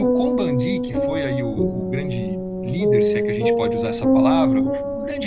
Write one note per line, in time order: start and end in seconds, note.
0.00 0.93 B3
0.93 1.55 C#4
1.57 2.79 F#3
2.79 3.40 G#3
3.40 4.02 A#3
4.02 4.64 C4
4.64 5.25 C#4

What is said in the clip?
o Combandi, que foi aí o, o grande líder, se é que a gente pode usar essa palavra, o, grande